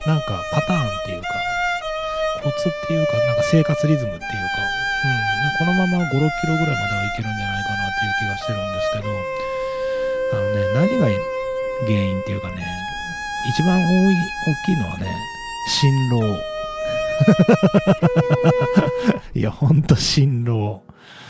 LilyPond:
\new Staff \with { instrumentName = "violin" } { \time 4/4 \tempo 4 = 100 dis''2 f''4 dis''4 | d''2. g''4~ | g''2 f''2 | g''2 dis''4 c''4~ |
c''1~ | c''4 gis''2.~ | gis''4 ais''2 dis''4~ | dis''2 b'2 | }